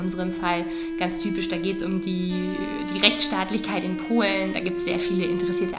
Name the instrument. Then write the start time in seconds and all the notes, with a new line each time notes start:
viola
0.00 E4
2.29 D4
3.44 D#4
4.58 F4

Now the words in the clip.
unserem Fall ganz typisch, da geht es um die, die Rechtsstaatlichkeit in Polen. Da gibt es sehr viele interessierte